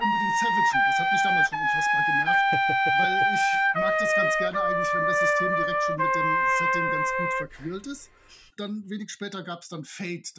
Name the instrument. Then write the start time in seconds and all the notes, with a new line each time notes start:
trumpet
0.00 A#5
0.73 G5
1.51 G#5
2.25 G5
3.74 D#5
4.53 D5
5.98 C5